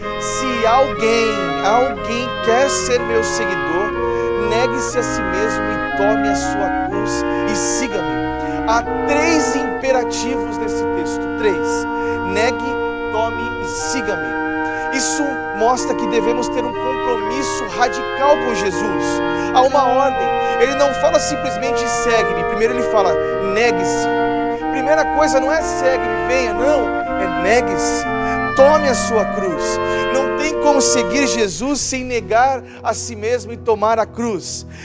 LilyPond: <<
  \new Staff \with { instrumentName = "flute" } { \time 4/4 \tempo 4 = 61 dis''4 e''8 f''8 dis''4 cis''4~ | cis''4 dis''4 f''8 fis''8 gis''4 | fis''2 f''2~ | f''2 g''2 |
ais''2 gis''2 | g''4 f''2 dis''4 | f''4 g''4 f''2~ | f''4 dis''2 d''4 | }
  \new Staff \with { instrumentName = "oboe" } { \time 4/4 c''4 cis''4 c''4 gis'4 | ais'4 gis'2 ais'4~ | ais'4 a'4 ais'2~ | ais'1~ |
ais'4 dis''8 cis''8 c''4 ais'4 | dis''2 d''4 ais'4~ | ais'2 a'4 ais'8 c''8 | d''2 c''4 ais'4 | }
  \new Staff \with { instrumentName = "clarinet" } { \time 4/4 gis'2~ gis'8 fis'8 f'4~ | f'4 dis'4 cis'8 dis'8 f'4 | dis'8 d'8 c'4 d'2~ | d'2 dis'2 |
f'4 g'4 gis'8 g'8 f'4 | c''2 ais'8 gis'8 g'4 | d'4 dis'4 f'4. dis'8 | d'8 c'8 ais4 f'2 | }
  \new Staff \with { instrumentName = "bassoon" } { \time 4/4 gis4 cis'4 gis4 cis4 | ais4 c'4 cis'4 d'4 | dis'4 dis4 ais2~ | ais2 dis'2 |
d'4 dis'4 f'8 dis'8 d'4 | c'8 ais8 gis4 ais4 dis4 | ais4 dis'2 d'8 c'8 | ais8 a8 g4 a4 ais4 | }
>>